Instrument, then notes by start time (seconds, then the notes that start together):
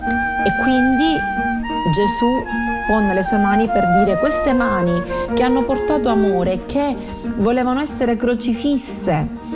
flute
0.00 G5
1.62 A#5
2.44 G#5
3.24 G5
3.67 F5
4.07 D#5
4.47 C5
4.85 C#5
5.08 C5
5.29 A#4
5.69 G#4
6.07 G4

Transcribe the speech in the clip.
E quindi Gesù pone le sue mani per dire queste mani che hanno portato amore, che volevano essere crocifisse